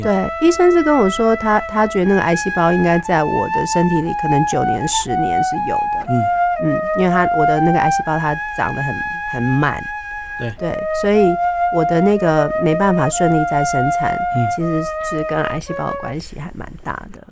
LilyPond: \new Staff \with { instrumentName = "flute" } { \time 4/4 \tempo 4 = 119 e''1 | gis''2 a''2 | gis''4 fis''8 gis''16 a''16 fis''4 gis''4 | f''4 dis''4 f''4 g''4 |
gis''1~ | gis''4 dis''4 f''2 | dis''2 f''2~ | f''4 dis''2 cis''4 | }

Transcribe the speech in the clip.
对，医生是跟我说，他他觉得那个癌细胞应该在我的身体里，可能九年十年是有的。嗯嗯，因为他我的那个癌细胞它长得很很慢，对对，所以。我的那个没办法顺利再生产，嗯，其实是跟癌细胞的关系还蛮大的。